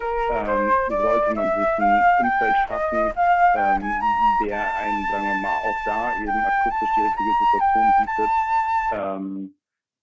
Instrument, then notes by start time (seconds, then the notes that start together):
flute
0.00 A#4
0.46 C5
0.90 D5
1.35 E5
1.79 F5
2.23 G5
2.68 D#5
3.15 F5
3.56 G5
3.81 G#5
4.01 A#5
4.50 A5
6.26 G5
6.70 A5
7.16 A#5
7.60 G5
8.06 A5